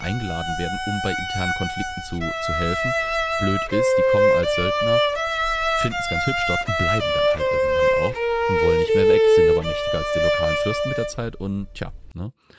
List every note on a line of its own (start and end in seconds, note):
0.00 2.20 F#5
2.20 3.68 E5
3.70 4.42 C5
4.42 5.15 D5
5.15 5.89 E5
5.91 6.65 F5
6.66 6.99 E5
6.99 7.36 D5
7.37 8.11 C5
8.14 8.87 A#4
8.87 9.61 A4
9.63 11.11 D5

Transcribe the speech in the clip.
eingeladen werden, um bei internen Konflikten zu, zu helfen. Blöd ist, die kommen als Söldner finden es ganz hübsch dort und bleiben dann halt irgendwann auch und wollen nicht mehr weg, sind aber mächtiger als die lokalen Fürsten mit der Zeit und tja, ne,